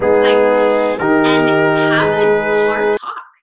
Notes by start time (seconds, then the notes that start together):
0.00 G#3 B3 D#4 G#4
0.98 D#3 D#4 G4 A#4
1.97 G#3 G#4 B4